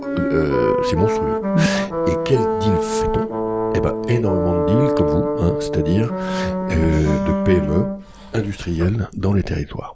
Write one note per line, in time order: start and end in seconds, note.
0.00 0.47 C#4
0.49 0.93 B3
0.93 1.40 A3
1.41 1.87 G3
1.89 2.32 E3
2.32 3.26 A3
3.28 4.21 A2
4.22 6.08 D3
6.08 7.01 F#3
7.04 7.97 G3